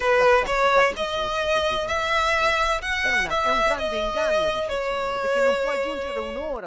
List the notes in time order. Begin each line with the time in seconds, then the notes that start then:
0.00 B4
0.46 C#5
0.96 D#5
1.87 E5
2.81 F#5
3.29 E5
3.78 D#5
4.68 C#5